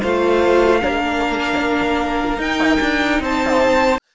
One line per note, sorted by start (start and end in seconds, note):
0.00 0.83 A3
0.00 0.80 F4
0.00 0.80 C5
0.00 2.40 F5
0.80 2.38 A#3
0.80 2.38 D4
0.80 3.21 A#4
2.38 3.98 D#4
2.38 2.78 D#4
2.38 3.20 G5
2.81 3.20 D4
3.20 3.98 C4
3.20 3.98 C5
3.20 3.98 A5